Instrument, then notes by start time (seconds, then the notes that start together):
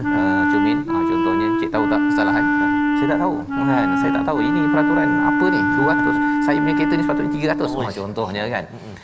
clarinet
0.00 D4
0.84 E4
1.70 D4
3.45 C#4
4.30 D4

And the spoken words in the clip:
uh, cermin. Ha, contohnya encik tahu tak kesalahan? Saya tak tahu. Kan saya tak tahu ini peraturan apa ni? 200 saya punya kereta ni sepatutnya 300 oh, contohnya kan